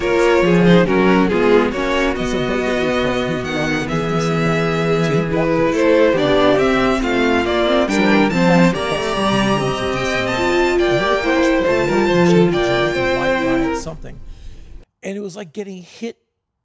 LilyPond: <<
  \new Staff \with { instrumentName = "violin" } { \time 4/4 \tempo 4 = 139 cis''4. c''8 ais'4 gis'4 | cis''4 dis''2. | fis''4 e''2.~ | e''16 b'4 c''4 d''4 e''8.~ |
e''16 f''4 d''4 g''4 a''8.~ | a''16 ais''2~ ais''8. g''8. a''16~ | a''4 g''2 a''4~ | a''4 g''2. | }
  \new Staff \with { instrumentName = "violin" } { \time 4/4 ais'4 gis'4 fis'4 f'4 | fis'1~ | fis'4 gis'2.~ | gis'4~ gis'16 a'4 g'4.~ g'16~ |
g'16 f'2 ais'4 c''8.~ | c''16 d''2 dis''4.~ dis''16~ | dis''4 d''4 c''4. ais'8 | c''8 a'8 d''4 c''4. ais'8 | }
  \new Staff \with { instrumentName = "viola" } { \time 4/4 f'4. dis'8 cis'4 b4 | cis'4 b2.~ | b1~ | b16 e'2 d'4 c'8.~ |
c'4~ c'16 ais8 c'8 d'4 c'8.~ | c'16 g'2.~ g'8. | f'4. g'8 e'4 f'4~ | f'2. e'4 | }
  \new Staff \with { instrumentName = "cello" } { \time 4/4 ais4 f4 fis4 gis4 | ais4 b2. | dis4 e2.~ | e4~ e16 a4 b4 c'8.~ |
c'16 a4 ais4 g4 f8.~ | f16 ais8 a8 g4 c'4.~ c'16~ | c'4 ais2 a8 g8 | f4 ais4 c'2 | }
>>